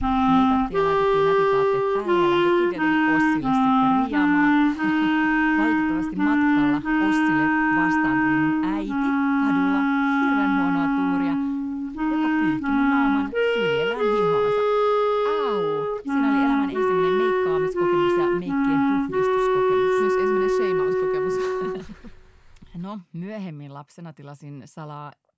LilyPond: \new Staff \with { instrumentName = "clarinet" } { \time 4/4 \tempo 4 = 88 c'4 g'2 f'4 | dis'4 c'4 d'4 dis'4~ | dis'4 d'4 dis'2~ | dis'4 cis'2.~ |
cis'4. dis'4 cis'4 ais'8~ | ais'8 gis'2. cis'8~ | cis'8 fis'4. f'4 cis'4 | fis'1 | }